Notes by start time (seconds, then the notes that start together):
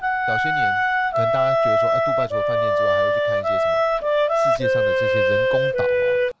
0.00 F#5
1.12 E5
2.29 D5
3.43 E5
4.01 D5
4.28 E5
4.59 C5
5.73 B4